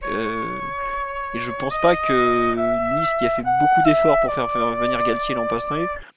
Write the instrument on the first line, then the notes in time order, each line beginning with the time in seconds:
flute
0.01 C#5
1.69 D#5
2.56 E5
3.44 F#5
3.84 E5
4.27 D5